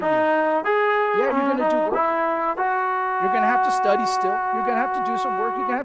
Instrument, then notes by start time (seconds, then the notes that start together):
trombone
0.01 D#4
0.64 G#4
1.30 C#4
1.59 D#4
1.94 E4
2.57 F#4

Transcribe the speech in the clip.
you? Yeah, you're going to do work. You're going to have to study still. You're going to have to do some work. You're going to